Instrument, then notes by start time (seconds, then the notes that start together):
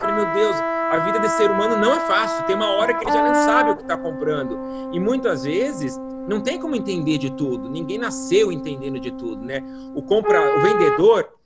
trombone
0.01 E4
3.07 D4
3.77 C4
10.23 G#4